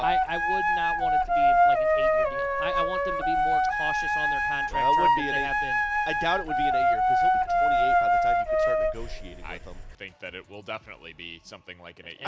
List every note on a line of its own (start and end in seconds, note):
0.00 0.25 F#5
0.27 0.98 G#5
0.98 1.23 F#5
1.27 1.75 F5
1.75 2.24 D#5
2.24 3.20 C#5
3.20 3.69 F#5
3.69 4.69 G#5
4.73 5.19 A#5
5.19 6.43 G#5
6.47 6.72 F#5
6.72 6.95 F5
6.95 7.44 F#5
7.46 8.45 F5
8.46 8.95 D#5